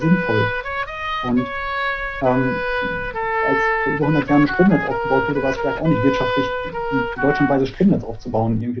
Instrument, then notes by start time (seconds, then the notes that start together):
oboe
0.00 B4
0.64 C#5
0.86 D#5
1.36 C#5
2.24 B4
3.13 A4
4.01 B4
4.27 C#5
4.47 F#4
4.69 G#4
4.89 A#4
5.33 B4
5.56 A#4
5.84 B4
6.72 A#4
7.16 F#4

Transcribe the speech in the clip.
sinnvoll. Und ähm, als vor über 100 Jahren ein Stromnetz aufgebaut wurde, war es vielleicht auch nicht wirtschaftlich, deutschlandweises Stromnetz aufzubauen. Irgendwie